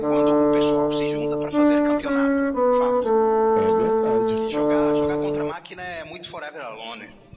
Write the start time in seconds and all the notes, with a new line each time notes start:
0.00 D3
1.51 D4
2.03 C#4
2.53 B3
3.03 A3
4.51 D3